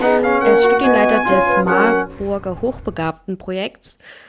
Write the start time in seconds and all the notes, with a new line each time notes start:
0.00 B3 D#4 G#4 F#5
0.23 C#4 F5
0.40 A#3 A#4 F#5
0.62 F#4
0.81 B3 D#5 G#5
1.24 C#4 F4 C#5
1.46 B4
1.65 F#3 C#4 A#4 F#5